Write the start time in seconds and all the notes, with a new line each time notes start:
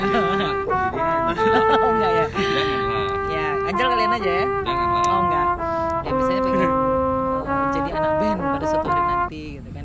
0.00 G4
0.69 F#4
0.95 E4
1.36 A4
2.35 G4
3.72 F4
4.20 G4
4.66 F4
5.58 E4
6.08 C4
7.44 C#4
7.91 D#4
8.38 C#4
8.61 D#4
8.87 F4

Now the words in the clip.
Ah, jadi anjel oh enggak ya. Janganlah. Ya Anjal kalian aja ya. Janganlah. Oh enggak. Ya misalnya pengen eh, jadi anak band pada suatu hari nanti gitu kan.